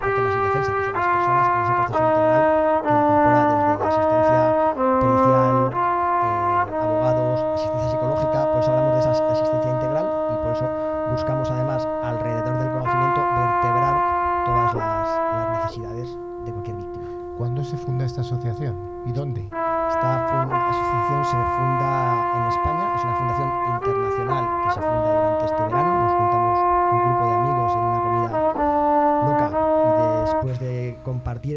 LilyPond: \new Staff \with { instrumentName = "trombone" } { \time 4/4 \tempo 4 = 63 g'4 f'4 dis'4 d'4 | dis'4 c'4 f'4 dis'4~ | dis'1~ | dis'4. f'2 e'8~ |
e'8 f'2.~ f'8~ | f'8 e'4 f'2~ f'8~ | f'4 g'8 f'8 dis'4 f'4~ | f'4.~ f'16 dis'16 d'4 dis'4 | }